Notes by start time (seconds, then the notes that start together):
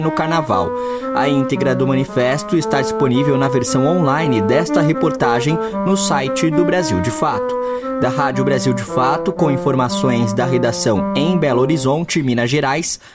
0.00 D#4
0.49 B3
0.99 C4
1.54 F#3
2.06 G#3
2.59 A3
3.13 B3
3.65 C4
4.16 A3
4.66 D4
4.92 C4
5.19 A#3
5.47 A3
5.70 G3
6.25 C4
6.49 D4
6.76 D#4
7.29 B3
7.80 C4
8.32 G3
8.87 E3
9.35 F3
9.87 G3
10.38 F3
10.94 G3
11.45 C3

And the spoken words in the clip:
no Carnaval. A íntegra do manifesto está disponível na versão online desta reportagem no site do Brasil de Fato. Da Rádio Brasil de Fato, com informações da redação em Belo Horizonte, Minas Gerais,